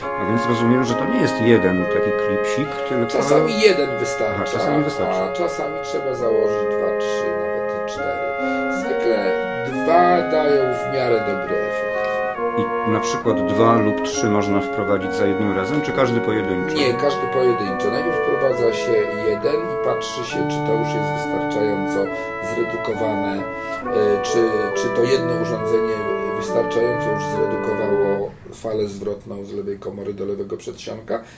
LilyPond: <<
  \new Staff \with { instrumentName = "trumpet" } { \time 4/4 \tempo 4 = 68 cis''4 dis''2 f''4~ | f''2. dis''4~ | dis''4 f''4 fis''4 gis''8 fis''8 | f''4 dis''4 cis''4 dis''4 |
f''4 fis''2 cis''4 | d''4 e''4 cis''4 fis''4~ | fis''4 e''4 fis''8 e''8 d''4~ | d''4 cis''4 d''4 b'4 | }
  \new Staff \with { instrumentName = "horn" } { \time 4/4 gis'2 c''4 cis''4~ | cis''2. c''4~ | c''4 cis''2 dis''4~ | dis''8 cis''8 c''4 ais'4 gis'4~ |
gis'4 ais'2. | b'2 a'2~ | a'2. b'4~ | b'4 a'2~ a'8 g'8 | }
  \new Staff \with { instrumentName = "trombone" } { \time 4/4 f'4 dis'4 gis'2~ | gis'1~ | gis'2 ais'4 gis'4~ | gis'4. fis'8 f'4 dis'4 |
cis'2. fis'4~ | fis'4 e'2 d'4~ | d'4 e'4 d'8 e'8 fis'4 | e'2 d'2 | }
  \new Staff \with { instrumentName = "tuba" } { \time 4/4 cis'4 c'4 gis4 cis'4~ | cis'2. gis4~ | gis4 cis'8 c'8 ais4 c'4 | cis'4 gis4 ais4 c'4 |
cis'4 ais4 fis2 | b8 a8 gis4 a4 d4 | d'4 cis'4 d'8 cis'8 b8 a8 | g8 e8 a8 g8 fis8 d8 g4 | }
>>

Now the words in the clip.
A więc rozumiem, że to nie jest jeden taki klipsik, tylko... Czasami jeden wystarcza, Aha, czasami wystarczy. a czasami trzeba założyć dwa, trzy, nawet cztery. Zwykle dwa dają w miarę dobry efekt. I na przykład dwa lub trzy można wprowadzić za jednym razem, czy każdy pojedynczo? Nie, każdy pojedynczo. Najpierw wprowadza się jeden i patrzy się, czy to już jest wystarczająco zredukowane, e, czy, czy to jedno urządzenie wystarczająco już zredukowało falę zwrotną z lewej komory do lewego przedsionka.